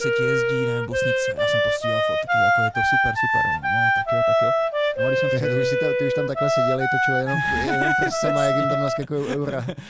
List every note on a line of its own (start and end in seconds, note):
0.00 0.89 A#4
0.91 1.36 C5
1.36 1.80 D5
1.80 2.26 D#5
2.27 2.72 F5
2.73 3.15 G5
3.15 3.60 A5
3.62 4.05 G5
4.05 4.72 E5
4.72 4.94 D5
4.95 5.40 C5
5.41 6.31 B4
6.34 6.78 E5
6.78 7.23 F#5
7.24 7.67 G#5
7.67 8.10 F#5
8.10 9.00 E5